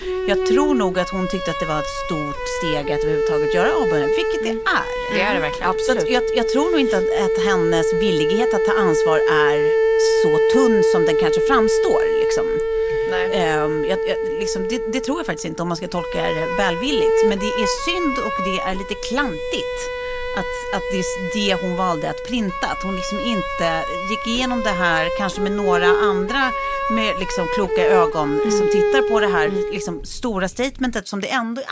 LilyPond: \new Staff \with { instrumentName = "viola" } { \time 4/4 \tempo 4 = 64 fis'4 cis''4. b'8 a'4~ | a'4 b'4 a'2~ | a'1~ | a'1~ |
a'4 b'4 a'8 b'8 cis''4 | b'1 | cis''2 c''4 gis'4 | cis''4 b'8 a'8 gis'2 | }